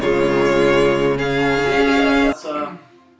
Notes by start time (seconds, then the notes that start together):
0.00 C#3 G#3 F4 C#5
1.17 C#4 G#4 F5
1.77 C#4